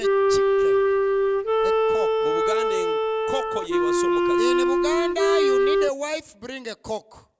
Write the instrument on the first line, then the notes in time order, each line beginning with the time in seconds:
clarinet
0.00 G4
1.44 A4
3.69 F4
5.15 G4